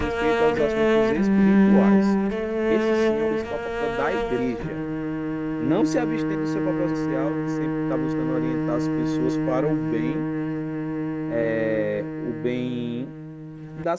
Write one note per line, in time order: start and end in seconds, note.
0.00 0.56 A#3
0.58 1.15 A3
1.16 2.30 G3
2.30 3.44 A3
3.44 4.59 A#3
4.63 13.84 D#3